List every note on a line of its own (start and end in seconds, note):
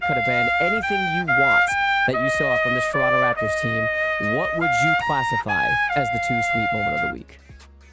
0.01 0.82 F5
0.82 1.24 G5
1.27 1.67 F5
1.67 2.09 G5
2.12 2.92 D#5
2.92 3.34 D5
3.36 4.60 D#5
4.60 5.00 F5
5.00 5.42 A#5
5.47 5.89 G#5
5.89 7.15 F5